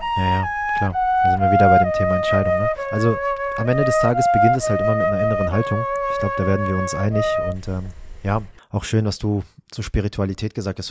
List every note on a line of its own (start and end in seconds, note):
0.00 0.42 A#5
0.42 0.88 G#5
0.91 1.37 F#5
1.38 1.83 F5
1.83 2.75 D#5
2.76 3.64 C#5
3.64 4.10 D#5
4.12 4.58 F5
4.59 5.50 D#5
5.50 7.10 C#5
7.10 7.55 D#5